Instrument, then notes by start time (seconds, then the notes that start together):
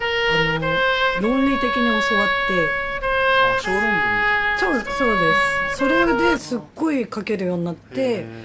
oboe
0.00 A#4
0.61 C5
1.22 C#5
3.01 C5
3.63 G#4
4.85 C#5
5.78 C5
6.06 A#4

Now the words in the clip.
あの論理的に教わってあ小論文みたいなやつそうですかね。そうです。それですっごい書けるようになって